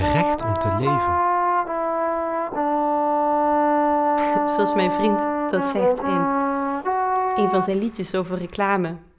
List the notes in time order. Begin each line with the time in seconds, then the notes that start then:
0.00 D4
0.39 E4
0.84 F4
1.66 E4
2.54 D4
5.54 C#4
5.75 B3
6.01 C#4
6.84 F#4